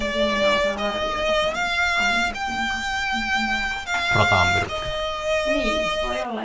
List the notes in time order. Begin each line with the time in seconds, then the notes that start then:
0.00 D5
0.78 D#5
1.54 F5
2.34 G5
3.86 F5
4.69 D#5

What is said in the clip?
en oikein minä osaa arvioida tämän kahvinkeittimen kanssa tätä näitä määriä. Rotaan myrkkyä. Niin, voi olla